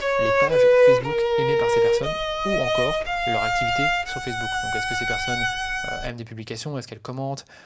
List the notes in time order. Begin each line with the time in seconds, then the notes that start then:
0.00 C#5
0.49 B4
1.03 A#4
2.02 D#5
3.06 F5
4.05 F#5